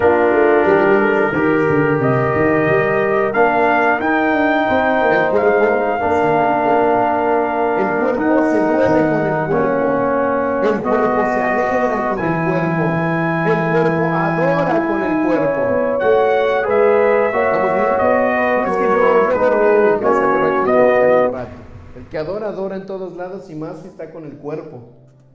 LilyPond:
<<
  \new Staff \with { instrumentName = "trumpet" } { \time 4/4 \tempo 4 = 90 ais'2. dis''4~ | dis''4 f''4 g''2 | f''1~ | f''16 fis''2.~ fis''8.~ |
fis''16 dis''2 gis''4.~ gis''16~ | gis''1 | fis''4 e''2 dis''4 | cis''4 b'4 cis''4 dis''4 | }
  \new Staff \with { instrumentName = "horn" } { \time 4/4 f'4 g'8 a'8 ais'2~ | ais'2. c''4~ | c''4 ais'2.~ | ais'2~ ais'16 cis''4.~ cis''16~ |
cis''16 b'2.~ b'8.~ | b'2. cis''4~ | cis''4 b'4 cis''4. b'8 | ais'4 gis'4 fis'2 | }
  \new Staff \with { instrumentName = "trombone" } { \time 4/4 d'2 g'2~ | g'4 d'4 dis'2~ | dis'4 d'2.~ | d'16 dis'2 cis'4.~ cis'16~ |
cis'16 fis'2 e'4.~ e'16~ | e'1 | fis'4 gis'4 fis'2~ | fis'8 e'8 dis'4 cis'4 b4 | }
  \new Staff \with { instrumentName = "tuba" } { \time 4/4 ais8 a8 g4 dis8 d8 c8 dis8 | g4 ais4 dis'8 d'8 c'8 ais8 | gis4 ais2.~ | ais16 dis'4 dis4 ais4.~ ais16~ |
ais16 b2 e4.~ e16~ | e2 e'8 dis'8 cis'8 b8 | a4 gis4 ais4 b4 | fis4 gis4 ais4 b4 | }
>>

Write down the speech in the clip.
que debemos de vernos como cuerpo. El cuerpo sana el cuerpo. El cuerpo se duele con el cuerpo. El cuerpo se alegra con el cuerpo. El cuerpo adora con el cuerpo. ¿Vamos bien? No es que yo, yo adoro bien en mi casa, pero aquí no, a ver un rato. El que adora, adora en todos lados y más si está con el cuerpo.